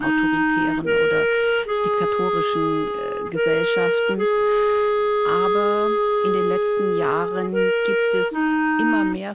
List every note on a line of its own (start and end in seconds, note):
0.00 0.81 D#4
0.83 1.65 A#4
1.65 3.32 G#4
3.33 4.17 A#4
4.17 7.50 G#4
7.51 8.31 A#4
8.31 9.14 D#4